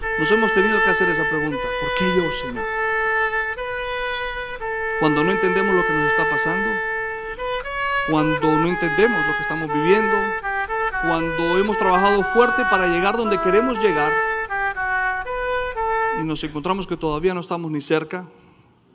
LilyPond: \new Staff \with { instrumentName = "oboe" } { \time 4/4 \tempo 4 = 118 a'2. b'4~ | b'4 a'2 b'4~ | b'4 a'2.~ | a'2~ a'8 b'8 cis''4 |
b'8 a'8 gis'2 a'4~ | a'8 g'8 a'8 fis'8 b'4 a'8 g'8 | fis'2 e'4 a'4~ | a'8 g'8 fis'4 b'4 a'4 | }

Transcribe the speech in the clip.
nos hemos tenido que hacer esa pregunta. ¿Por qué yo, Señor? Cuando no entendemos lo que nos está pasando, cuando no entendemos lo que estamos viviendo, cuando hemos trabajado fuerte para llegar donde queremos llegar y nos encontramos que todavía no estamos ni cerca,